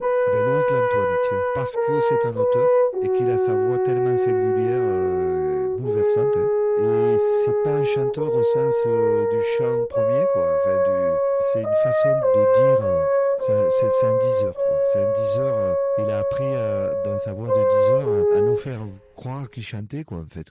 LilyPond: \new Staff \with { instrumentName = "horn" } { \time 4/4 \tempo 4 = 103 b'2. ais'4 | b'4 fis'2.~ | fis'2 gis'2~ | gis'2 ais'2~ |
ais'4 cis''2. | dis''4 c''4 cis''4 c''4~ | c''4 cis''2.~ | cis''2 c''4 gis'4 | }